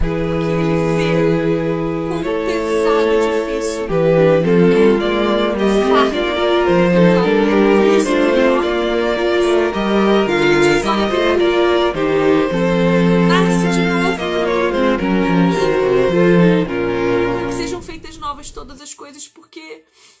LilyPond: <<
  \new Staff \with { instrumentName = "violin" } { \time 4/4 \tempo 4 = 108 b'1 | cis''2. b'4 | a'4 d''4 dis''4 d''4 | c''4 ais'4. c''4 d''8~ |
d''4. dis''4 f''4 dis''8~ | dis''8 d''4 c''2~ c''8~ | c''8 f''4 dis''8 cis''8 c''8 ais'4 | c''2 ais'2 | }
  \new Staff \with { instrumentName = "violin" } { \time 4/4 gis'1 | a'2. g'4 | f'2 g'4 f'8 ais'8~ | ais'8 a'4 g'4 f'4.~ |
f'8 ais'2.~ ais'8 | c''8 ais'4 g'4 a'4.~ | a'4. f'4. ais'4~ | ais'4 a'4 f'2 | }
  \new Staff \with { instrumentName = "viola" } { \time 4/4 e'1~ | e'2.~ e'8 d'8 | c'4 ais4. c'8 d'16 dis'16 f'8~ | f'8 dis'8 d'4 dis'8 d'8 c'8 ais8~ |
ais8 f'4 g'4 f'4 g'8 | f'4. dis'4 c'4.~ | c'4. ais4 c'8 cis'4 | fis'4 f'8 dis'8 cis'2 | }
  \new Staff \with { instrumentName = "cello" } { \time 4/4 e1 | a2. e4 | f8 g8 gis4 g8 a8 ais4 | f4 g4. a4 ais8~ |
ais4 a8 g4 d4 g8 | a8 ais4 dis4 f4.~ | f4. ais4 gis8 fis8 f8 | dis8 c8 f4 ais,2 | }
>>